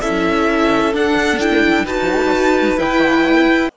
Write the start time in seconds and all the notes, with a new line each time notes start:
0.00 C#4 E4 A4 E5
0.93 D4 F#5
1.39 E4 G5
1.85 D#4 F#4 B4 A5
2.77 E4 G5